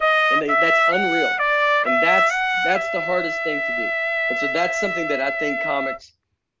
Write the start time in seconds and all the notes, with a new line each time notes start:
0.00 D#5
0.48 E5
0.92 F#5
1.38 D5
1.85 E5
2.30 F#5
2.75 E5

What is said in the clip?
and they that's unreal, and that's that's the hardest thing to do. And so that's something that I think comics,